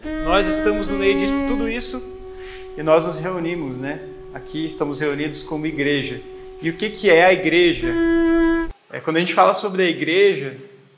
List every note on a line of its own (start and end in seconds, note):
0.04 0.87 D#4
0.87 1.72 C#4
1.72 7.80 F#4
7.81 8.68 E4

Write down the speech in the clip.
Nós estamos no meio de tudo isso e nós nos reunimos, né? Aqui estamos reunidos como igreja. E o que, que é a igreja? É, quando a gente fala sobre a igreja,